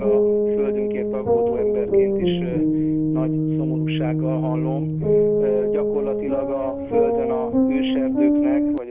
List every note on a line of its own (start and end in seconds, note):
0.00 1.25 G#3
1.26 1.56 A#3
1.56 1.87 G#3
1.90 2.20 G3
2.20 2.51 F3
2.51 5.01 D#3
5.02 6.27 G#3
6.27 6.89 C#4
6.91 7.52 A#3
7.52 8.14 C4
8.14 8.77 D4